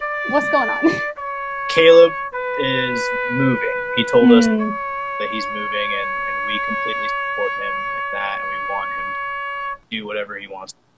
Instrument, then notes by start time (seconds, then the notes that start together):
trumpet
0.00 D5
1.16 C#5
2.32 B4
4.58 C#5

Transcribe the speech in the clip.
what's going on? Caleb is moving. He told us Mm, that he's moving, and, and we completely support him in that, and we want him to do whatever he wants